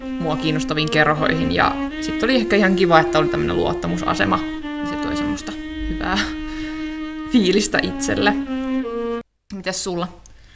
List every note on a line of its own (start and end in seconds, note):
0.00 0.75 C4
0.75 1.14 A#3
1.15 1.54 C4
1.56 1.90 C#4
1.90 2.29 D#4
2.32 3.84 F4
3.84 4.61 D#4
4.62 5.38 D4
5.40 7.70 D#4
7.72 8.45 C#4
8.45 8.83 C4
8.83 9.21 A#3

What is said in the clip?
mua kiinnostaviin kerhoihin, ja sitten oli ehkä ihan kiva, että oli tämmöinen luottamusasema, niin se toi semmoista hyvää fiilistä itselle. Mitäs sulla?